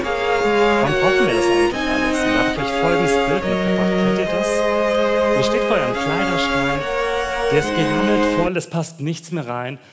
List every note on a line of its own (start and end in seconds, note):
0.00 0.43 A#3
0.00 0.87 G#4
0.00 1.69 C#5
0.00 0.86 F5
0.43 0.85 G#3
0.86 1.70 A#3
0.86 1.29 F#4
0.86 1.28 F#5
1.28 1.72 F4
1.28 1.70 A#5
1.70 2.55 C4
1.70 2.55 D#4
1.70 2.55 D#5
1.70 2.13 G#5
2.13 2.55 F#5
2.55 3.39 C#4
2.55 3.39 G#4
2.55 4.26 C#5
2.55 3.41 F5
3.42 4.25 F#3
3.42 4.26 A#4
3.42 5.93 D#5
4.25 5.94 G#3
4.25 6.79 G#4
4.25 5.94 C5
5.93 6.78 C#4
5.93 7.62 C#5
5.93 6.77 F5
6.79 7.61 A#3
6.79 7.64 A#4
6.79 8.48 F#5
7.61 8.45 G#3
7.61 8.48 D#4
7.61 8.46 C5